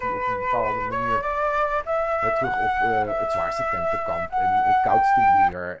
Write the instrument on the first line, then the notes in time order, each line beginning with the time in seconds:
flute
0.00 B4
0.91 C#5
1.21 D5
1.85 E5
2.43 F#5
3.06 E5
4.29 F#5
4.88 G5